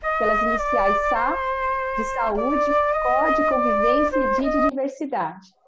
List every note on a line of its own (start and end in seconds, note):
0.02 0.58 D#5
0.58 1.14 D5
1.14 2.32 C5
2.36 2.93 D5
2.93 3.51 D#5
3.51 4.10 D5
4.11 4.41 C5
4.42 4.69 D#5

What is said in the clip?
Pelas iniciais SA, de saúde, COD, de convivência e de diversidade.